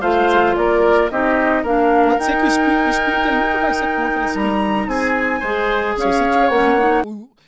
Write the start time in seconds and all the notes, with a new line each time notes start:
0.00 A3 F4 C5 F5
0.55 A#3 A#4 D5
1.10 C4 D#4 G4 D#5
1.62 A#3 D4 A#4 F5
2.18 D#4 G5
4.34 G3 A#5
4.86 C4 G#4 G#5
5.39 G#3 G#4 C5
5.96 C#4 C#5 F5
6.49 A#3 C#4 F#5
6.78 D#4